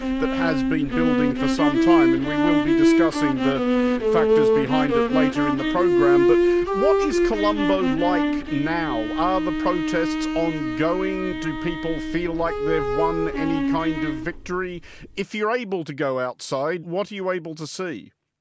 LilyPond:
\new Staff \with { instrumentName = "viola" } { \time 4/4 \tempo 4 = 135 c'2 b4 c'8 d'8 | e'4 d'4 e'4 d'8 c'8 | b4 a4. c'8 ais8 c'8 | d'8 dis'8 f'2 g'4 |
f'8 dis'8 d'8 c'8 d'4 dis'4~ | dis'1~ | dis'1 | gis'2 cis'4 dis'4 | }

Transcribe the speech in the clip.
that has been building for some time. And we will be discussing the factors behind it later in the programme. But what is Colombo like now? Are the protests ongoing? Do people feel like they've won any kind of victory? If you're able to go outside, what are you able to see?